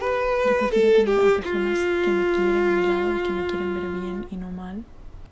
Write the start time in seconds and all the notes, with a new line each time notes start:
0.00 B4
0.71 A4
1.06 G4
1.44 F4